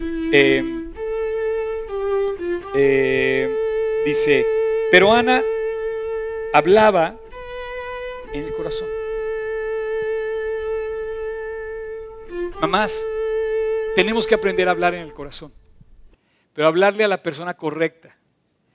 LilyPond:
\new Staff \with { instrumentName = "viola" } { \time 4/4 \tempo 4 = 127 e'2 a'2 | g'4 f'8 g'8 a'2~ | a'1~ | a'2.~ a'8 b'8~ |
b'4. a'2~ a'8~ | a'1~ | a'2 f'8 g'8 a'4~ | a'1 | }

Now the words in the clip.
eh, eh, dice, pero Ana hablaba en el corazón. Mamás, tenemos que aprender a hablar en el corazón, pero hablarle a la persona correcta.